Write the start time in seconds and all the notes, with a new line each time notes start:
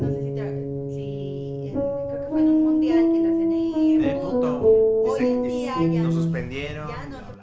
0.00 C#3
1.74 C#4
2.30 D#4
2.88 E4
3.72 D#4
4.02 C#4
4.31 B3
4.61 A3
5.18 B3
5.75 E3